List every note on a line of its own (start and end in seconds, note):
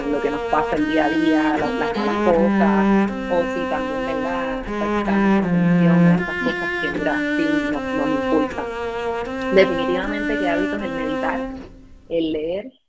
0.00 0.77 A#3
0.77 1.54 D#4
1.60 1.94 A#3
1.94 2.33 G#3
2.36 3.08 G3
3.08 4.62 C4
4.66 5.05 G#3
5.05 5.43 G3
5.43 6.17 F3
6.17 6.94 F4
6.97 7.73 D4
7.73 8.50 C4
8.51 9.25 A#3
9.25 10.02 C4
10.04 10.79 D4
10.79 11.56 C4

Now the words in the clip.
En lo que nos pasa el día a día, las malas cosas, o si también, ¿verdad?, prestamos atención a esas cosas que, mira, sí nos, nos impulsan. Definitivamente que hábitos el meditar, el leer